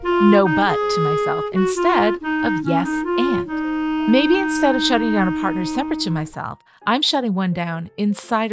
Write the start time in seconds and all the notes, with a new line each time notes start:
0.02 F4
0.42 D#4
0.66 G#4
1.52 F#4
1.74 F4
2.21 D#4
2.62 C#4
2.83 D#4
3.04 F4
3.45 D#4